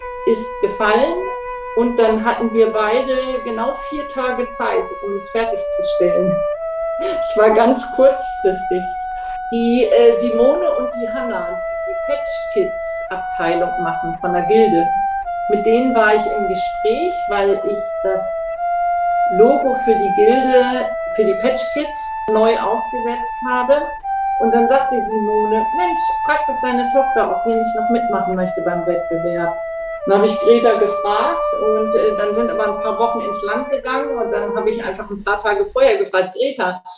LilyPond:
\new Staff \with { instrumentName = "flute" } { \time 4/4 \tempo 4 = 55 b'2 cis''2~ | cis''4 d''4 e''4 fis''4~ | fis''4 d''4 e''2 | fis''4 g''4 f''2 |
e''4 f''4 g''4 e''4 | a''2 g''4 a''4~ | a''8 g''8 f''4 e''4. d''8~ | d''2. ais'4 | }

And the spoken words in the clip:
ist gefallen und dann hatten wir beide genau vier Tage Zeit, um es fertigzustellen. Es war ganz kurzfristig. Die äh, Simone und die Hanna, die die Patch Kids Abteilung machen von der Gilde, mit denen war ich im Gespräch, weil ich das Logo für die Gilde, für die Patch Kids neu aufgesetzt habe. Und dann sagte Simone, Mensch, frag doch deine Tochter, ob sie nicht noch mitmachen möchte beim Wettbewerb. Dann habe ich Greta gefragt und äh, dann sind aber ein paar Wochen ins Land gegangen und dann habe ich einfach ein paar Tage vorher gefragt, Greta,